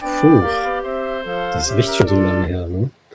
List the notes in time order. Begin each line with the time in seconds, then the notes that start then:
0.00 B3 D4 D5 G5
0.40 A#3 G4 F5
0.62 B3
0.82 C4 C5 E5
1.22 F3 A4 F5
1.65 C#4 G4 E5
1.86 A#4
2.02 D4 F4 A4 D5